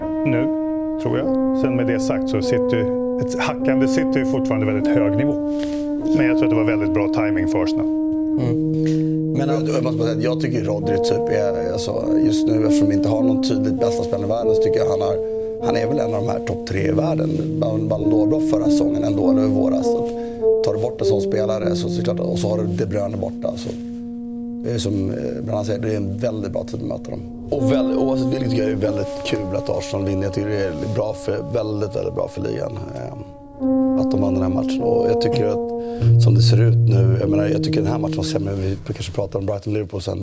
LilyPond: \new Staff \with { instrumentName = "tuba" } { \time 4/4 \tempo 4 = 50 dis'4 c'4 b4 c'4 | d'4 dis'2 dis4~ | dis4 ais4 dis'8 d'8 c'8 ais8 | a4 ais4 dis4 dis'8 d'8 |
c'8 ais8 a8 g8 f4 ais4~ | ais2. c'4 | cis'1 | c'4 ais4 ais,4 dis4 | }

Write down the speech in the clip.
nu, tror jag. Sen med det sagt så City, ett hackande City är fortfarande väldigt hög nivå. Men jag tror att det var väldigt bra timing för Arsenal. Mm. Men att... jag, måste säga, jag tycker Rodri typ är, alltså, just nu eftersom vi inte har någon tydligt bästa spelare i världen så tycker jag han har han är väl en av de här topp tre i världen. Man låg bra förra säsongen ändå, eller i våras. Så tar du bort en sån spelare så, så klart, och så har du De Bruyne borta. Så det är som eh, Brannan säger, det är en väldigt bra tid att möta dem. Och väl, oavsett vilket tycker jag det är väldigt kul att Arsenal vinner. Jag tycker det är bra för, väldigt, väldigt bra för ligan. Eh, att de vann den här matchen. Och jag tycker att som det ser ut nu, jag menar jag tycker den här matchen var sämre. Vi kanske pratar om Brighton-Liverpool sen.